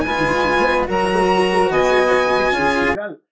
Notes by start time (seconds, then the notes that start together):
0.00 G#3 B4 G#5
0.06 F4
0.87 F#3 F#4 A#4 A#5
1.69 B3 D#5 G#5
2.51 C#4 F4 G#4